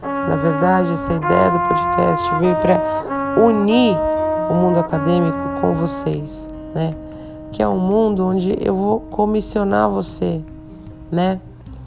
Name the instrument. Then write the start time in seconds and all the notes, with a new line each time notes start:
trombone
0.03 C#4
1.21 F4
2.43 D#4
3.07 C#4
3.68 D#4
4.90 C#4
6.11 D#4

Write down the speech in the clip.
na verdade, essa ideia do podcast veio para unir o mundo acadêmico com vocês, né? Que é um mundo onde eu vou comissionar você, né?